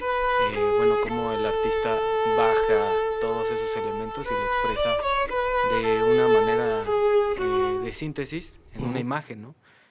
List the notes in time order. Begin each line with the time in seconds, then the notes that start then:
0.00 B4
0.54 G#4
1.09 A4
4.24 B4
4.75 D5
5.02 C#5
5.29 B4
5.82 A4
6.84 G#4
7.38 F#4